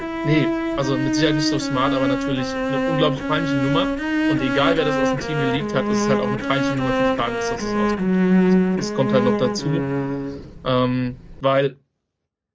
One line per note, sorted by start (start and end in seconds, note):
0.00 0.80 E4
0.80 1.59 D#4
1.59 2.36 C#4
2.36 3.16 C4
3.19 3.98 C#4
3.98 4.37 D#4
4.37 4.76 C#4
4.76 5.16 C4
5.20 5.59 A#3
5.59 6.39 G#3
6.40 6.77 C#4
6.77 7.17 C4
7.19 7.59 A#3
7.59 7.97 G#3
7.97 8.77 F#3
8.80 9.58 G#3
9.58 10.38 C#3